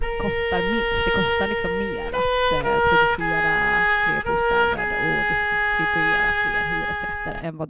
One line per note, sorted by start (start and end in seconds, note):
0.01 2.12 A#4
2.12 2.63 B4
2.63 3.16 A#4
3.19 4.24 G#4
4.24 4.76 A#4
4.76 7.41 G#4